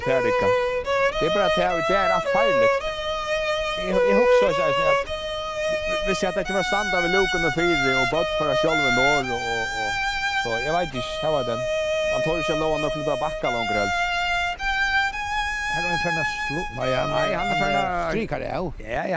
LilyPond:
\new Staff \with { instrumentName = "violin" } { \time 4/4 \tempo 4 = 107 b'4. cis''8 dis''4 e''4 | cis''4 dis''2 b'4 | cis''4 dis''2~ dis''8 fis''8~ | fis''4. f''4 dis''4 f''8~ |
f''8 g''2. dis''8~ | dis''1 | f''2 g''4 gis''4~ | gis''2 dis''4 f''4 | }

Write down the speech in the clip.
det rika. Det är bara att det är allt. Jag jag också så här att vi ser att det kommer standa vid luken och fyra och bött för själv en år och och så jag vet inte det var den. Man tar ju lov låna och knutar backa långt äldre. Här har en färna slå... Nej, han, han, han är färna... Strykare, ja. Ja,